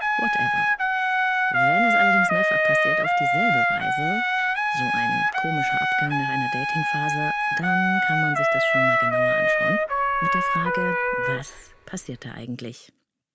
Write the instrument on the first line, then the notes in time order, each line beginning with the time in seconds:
trumpet
0.00 G#5
0.79 F#5
1.54 F5
2.29 D#5
3.03 F5
3.79 F#5
4.55 G#5
5.33 F#5
6.10 G#5
7.62 F#5
8.35 E5
9.10 D#5
9.89 C#5
10.64 B4